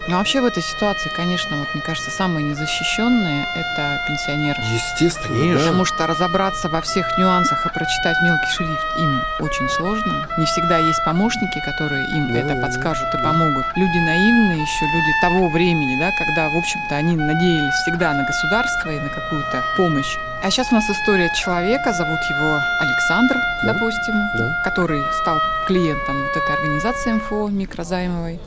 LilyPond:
\new Staff \with { instrumentName = "oboe" } { \time 4/4 \tempo 4 = 70 dis''2. f''4~ | f''2 dis''2 | e''4 fis''4 dis''4 cis''8 dis''8 | e''4 fis''2 e''4 |
gis''4 a''4 gis''2 | fis''4 f''4 dis''2 | gis''4 f''2.~ | f''4 dis''4 cis''2 | }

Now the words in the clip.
Ну, вообще в этой ситуации, конечно, вот мне кажется, самые незащищенные– это пенсионеры. Естественно, Конечно. да. Потому что разобраться во всех нюансах и прочитать мелкий шрифт им очень сложно. Не всегда есть помощники, которые им Да, это да, подскажут да, и да. помогут. Люди наивные еще, люди того времени, да, когда, в общем-то, они надеялись всегда на государство и на какую-то помощь. А сейчас у нас история человека, зовут его Александр, Да. допустим, Да. который стал клиентом вот этой организации МФО микрозаймовой.